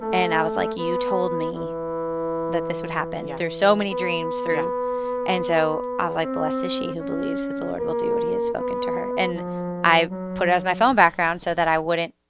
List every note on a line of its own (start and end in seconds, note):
0.00 0.75 A3
0.75 1.52 B3
1.52 3.86 E3
3.88 6.21 B3
6.21 6.96 C4
6.96 7.74 C#4
7.76 8.54 A#3
8.55 9.33 B3
9.33 10.08 F3
10.08 10.86 F#3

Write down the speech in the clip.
And I was like, You told me that this would happen Yeah. through so many dreams, through. Yeah. And so I was like, Blessed is she who believes that the Lord will do what he has spoken to her. And I put it as my phone background so that I wouldn't